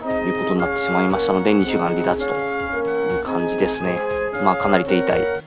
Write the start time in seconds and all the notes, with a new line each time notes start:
0.00 C4 D#4 G#4 D#5
0.57 C#4 F5
1.11 A#3 A#4 F#5
1.62 C4 D#4 G#4
2.18 C#4 F5
2.72 A#3 A#4
2.86 F#5
3.24 C4 D#4 G#4 G#5
3.79 G#3 G#4 C5
4.32 C#4 C#5 F5
4.86 C4 A#4 F#5
5.13 A#3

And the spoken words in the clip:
いうことになってしまいましたので、2週間離脱という感じですね。まあ、かなり手痛い